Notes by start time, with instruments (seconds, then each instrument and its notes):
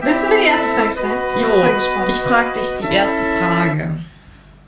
0.00 bassoon C4, saxophone E4, oboe G4, trumpet E5
0.49 oboe A4
0.95 bassoon B3, saxophone F#4, oboe B4, trumpet D#5
2.80 bassoon C#4, saxophone E4, oboe A4, trumpet E5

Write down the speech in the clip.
Willst du mir die erste Frage stellen? Ich bin Jo, voll gespannt. ich frage dich die erste Frage.